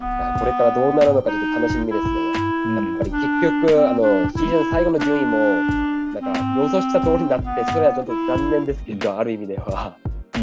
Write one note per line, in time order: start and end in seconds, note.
0.00 1.21 B3
1.25 1.86 D#4
1.87 3.09 E4
3.09 3.71 D4
3.72 4.00 C4
4.00 4.31 D4
4.33 4.94 E4
4.94 6.18 D4
6.19 7.42 C4
7.42 8.04 B3
8.06 8.66 E4